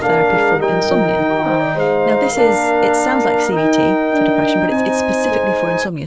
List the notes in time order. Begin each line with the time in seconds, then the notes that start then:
0.00 A#3 D4 A#4 F5
0.31 G#3
0.55 G3 D#4
0.61 G5
0.89 F3
1.16 D#3
1.46 C5
1.59 D5
1.74 G#3 C5 F5
2.31 A#3 D4 A#4
3.50 D#4 G5
4.12 D4
4.69 C4 C5 G#5
5.29 G#3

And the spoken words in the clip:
therapy for insomnia. Oh, Now, this is, it sounds like CBT for depression, but it's, it's specifically for insomnia,